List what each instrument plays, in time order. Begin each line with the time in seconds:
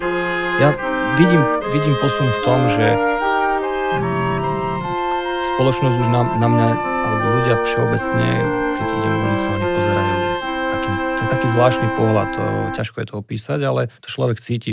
0.00 bassoon F3, clarinet F4, oboe G#4, flute C5
0.77 bassoon C4, clarinet D#4, oboe G4
1.20 bassoon A#3, flute D5
1.60 bassoon G#3, clarinet G#4, oboe C5, flute D#5
2.41 bassoon D4, flute F5
2.79 clarinet A#4, oboe A#4
3.19 bassoon D#4, clarinet G4, flute G5
3.61 oboe C5, flute G#5
4.00 bassoon E4, oboe C#5, flute A#5
4.42 oboe C5
4.79 bassoon F4, clarinet F4, flute A5
5.23 flute A#5
5.61 flute A5
5.97 bassoon E4
6.39 bassoon D4, oboe D5
6.82 bassoon C4
7.19 bassoon A#3, flute G5
7.97 bassoon C4, clarinet E4, oboe C5
8.35 bassoon A#3, clarinet D4
8.79 bassoon A3, clarinet E4
9.21 bassoon G3
9.59 bassoon F3, clarinet F4, flute A5
10.40 bassoon C4, clarinet E4, flute G5